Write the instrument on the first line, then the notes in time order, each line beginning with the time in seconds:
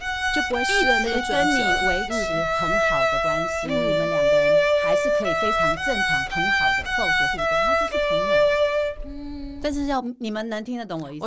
violin
0.00 F#5
0.53 G5
1.06 F#5
2.10 E5
3.68 D5
5.24 E5
5.76 F#5
6.30 G5
6.85 F#5
7.38 E5
7.91 D5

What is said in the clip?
就不会一直跟你维持很好的关系，嗯、你们两个人还是可以非常正常、很好的 close 的互动，那就是朋友啊。嗯，但是要你们能听得懂我意思吗？